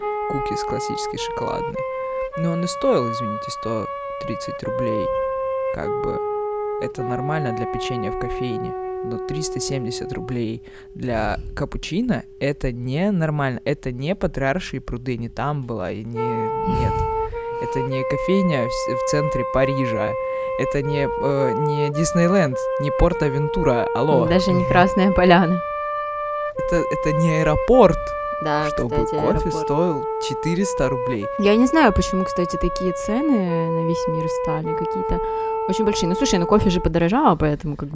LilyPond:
\new Staff \with { instrumentName = "saxophone" } { \time 4/4 \tempo 4 = 52 gis'4 ais'8 c''8 cis''2 | c''4 gis'4 fis'2~ | fis'4 g'2.~ | g'2 a'4 ais'8 c''8~ |
c''2 ais'8 a'8 d''8 c''8 | ais'4 c''4 d''4 c''4 | d''4 a'4. b'8 cis''4~ | cis''4 b'4 a'2 | }